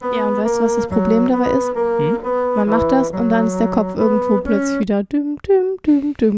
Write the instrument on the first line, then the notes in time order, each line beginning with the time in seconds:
bassoon
0.01 B3
0.43 A#3
0.89 F#3
1.31 B3
1.74 A#3
2.23 B3
2.66 E3
3.12 F#3
3.97 B3
4.44 C#4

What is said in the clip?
Ja, und weißt du, was das Problem dabei ist? Hm? Man macht das und dann ist der Kopf irgendwo plötzlich wieder düm, düm, düm, düm,